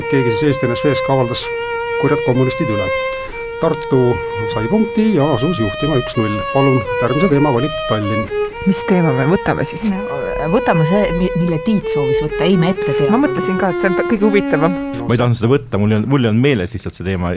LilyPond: \new Staff \with { instrumentName = "violin" } { \time 4/4 \tempo 4 = 127 ais'4 c''2 ais'4~ | ais'4 c''2 ais'4~ | ais'2. dis''4~ | dis''4 cis''4. b'8 cis''8 ais'8 |
dis''4 cis''8 gis'8 ais'2~ | ais'4 b'2.~ | b'4 a'4 gis'8 fis'8 gis'4 | fis'4 f'4 cis'2 | }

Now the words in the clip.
et keegi siis Eesti NSV-s ka avaldas kurjad kommunistid üle. Tartu sai punkti ja asus juhtima üks-null, palun, järgmise teema valib Tallinn mis teema me võtame siis? võtame see, mille Tiit soovis võtta, ei me ette tea. ma mõtlesin ka, et see on kõige huvitavam no,. ma ei tahtnud seda võtta, mul ei olnud, mul ei olnud meeles lihtsalt see teema